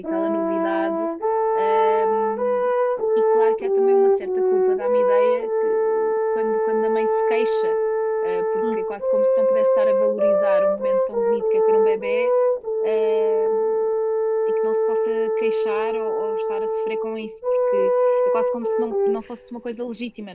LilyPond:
\new Staff \with { instrumentName = "horn" } { \time 4/4 \tempo 4 = 100 e'2 a'2 | b'4 a'4 g'4 fis'4 | b'4 a'2.~ | a'2. c''4~ |
c''4 d''4 c''8 ais'8 a'4 | b'4 a'2.~ | a'1~ | a'4 b'2 a'8 g'8 | }